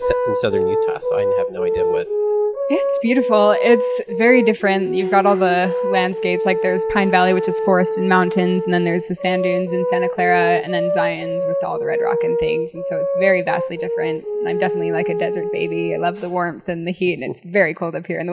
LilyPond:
\new Staff \with { instrumentName = "horn" } { \time 4/4 \tempo 4 = 118 b'4 a'4 b'4 a'4 | gis'4 cis''4 b'2 | ais'4 fis'2 b'4 | a'1~ |
a'2 cis''4 b'4 | a'4 d''4 cis''4 ais'4~ | ais'4 cis''4. c''8 ais'4 | gis'1 | }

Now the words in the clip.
in southern Utah, so I have no idea what. It's beautiful. It's very different. You've got all the landscapes, like there's Pine Valley, which is forest and mountains, and then there's the sand dunes in Santa Clara, and then Zion's with all the red rock and things. And so it's very vastly different. And I'm definitely like a desert baby. I love the warmth and the heat, and it's very cold up here in the